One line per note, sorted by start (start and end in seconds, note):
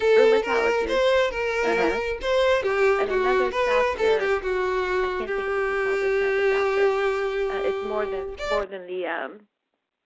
0.00 0.43 A4
0.43 0.87 A#4
0.88 1.30 C5
1.30 2.18 A#4
2.21 2.62 C5
2.62 3.07 G4
3.09 3.51 F#4
3.51 3.95 B4
3.98 4.19 A4
4.19 4.41 G4
4.42 5.26 F#4
5.26 8.35 G4
8.38 8.60 D5